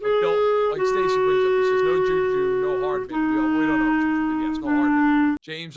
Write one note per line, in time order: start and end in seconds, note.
0.00 0.75 G#4
0.75 3.06 F#4
3.09 4.62 D#4
4.62 5.37 D4